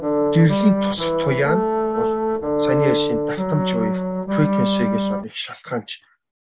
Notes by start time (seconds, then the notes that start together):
0.00 D3
0.47 G3
0.97 E3
1.43 A3
2.41 D3
3.36 F#3
4.26 G3